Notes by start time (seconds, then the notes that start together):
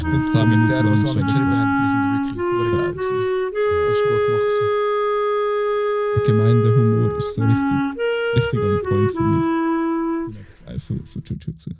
0.00 D#4
1.17 C#4
2.35 F4
2.94 F#4
3.51 G#4
7.35 C#4
7.95 A#4
8.53 G#4
8.82 F#4
9.13 E4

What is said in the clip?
finde, die 10 Minuten Kommentare, lang die sie Schaden geschrieben gelacht. haben, die sind wirklich hure Ja. geil gewesen. Ja. Das ist gut gemacht. Gewesen. Allgemein der Humor ist so richtig, richtig on point für mich. Ich finde einfach geil von, von Jujutsu.